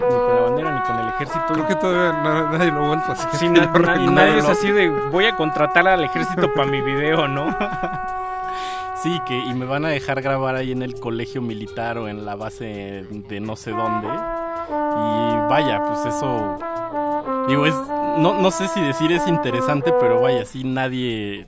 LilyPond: \new Staff \with { instrumentName = "trombone" } { \time 4/4 \tempo 4 = 94 b4 fis'4 e'8 dis'8 e'4 | fis'4 e'4 fis'4 gis'4 | fis'2 gis'4 fis'4~ | fis'2. g'4~ |
g'1~ | g'4. f'8 e'4 d'4~ | d'2 e'8 d'8 c'4 | d'4 e'4 d'8 c'8 b4 | }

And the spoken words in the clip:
ni con la bandera ni con el ejército. Creo que todavía na- nadie lo ha vuelto a hacer. Sí, na- Yo na- recuerdo. nadie es así de voy a contratar al ejército para mi video, ¿no? Sí, que y me van a dejar grabar ahí en el colegio militar o en la base de no sé dónde. Y vaya, pues eso digo es no no sé si decir es interesante, pero vaya, sí nadie